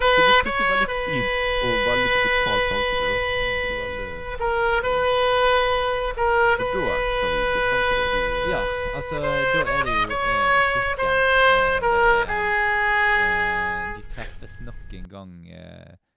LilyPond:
\new Staff \with { instrumentName = "oboe" } { \time 4/4 \tempo 4 = 137 b'4 cis''4 b'2~ | b'1~ | b'2 ais'4 b'4~ | b'2 ais'4 b'4~ |
b'1~ | b'4 c''4 cis''8 dis''8 cis''4~ | cis''4 c''2 ais'4 | gis'1 | }